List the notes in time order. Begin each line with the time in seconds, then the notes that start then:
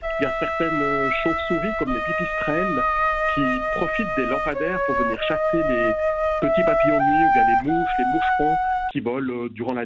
0.02 E5
1.86 D#5
4.53 C#5
5.17 D#5
6.41 E5
6.99 G5
7.66 F#5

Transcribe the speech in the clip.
Il y a certaines euh, chauves-souris comme les pipistrelles qui profitent des lampadaires pour venir chasser les petits papillons de nuit ou bien les mouches, les moucherons qui volent euh, durant la